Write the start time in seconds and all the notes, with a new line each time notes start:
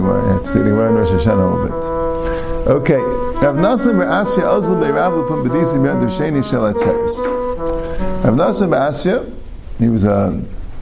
0.00 B3
0.43 C#4
0.85 A#3
1.25 B3
1.67 E3
2.95 B3
3.33 E4
3.55 D#4
3.75 C#4
4.22 B3
4.60 A3
5.02 B3
5.47 E3
5.88 F#3
6.30 G#3
6.72 A#3
7.14 B3
7.56 E3
7.97 F#3
8.40 B2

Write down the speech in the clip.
Where it's sitting right in Rosh Hashanah a little bit. Okay. Rav Nassim Asya Ozl Be'Rav L'Pum B'Disim Yad. Rav Nassim Asya, he was a